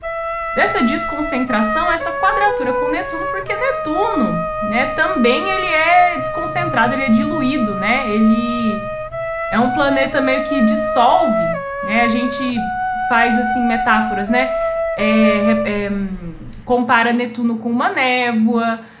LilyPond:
\new Staff \with { instrumentName = "flute" } { \time 4/4 \tempo 4 = 122 e''2. dis''4 | cis''4 b'4 cis''4 dis''4~ | dis''1~ | dis''1~ |
dis''2~ dis''8 e''4 fis''8 | e''8 dis''2 e''4 cis''8~ | cis''4. fis''2~ fis''8~ | fis''4 e''4. d''4. | }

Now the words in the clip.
dessa desconcentração, essa quadratura com Netuno, porque Netuno, né, também ele é desconcentrado, ele é diluído, né? Ele é um planeta meio que dissolve, né? A gente faz assim metáforas, né? É, é, compara Netuno com uma névoa,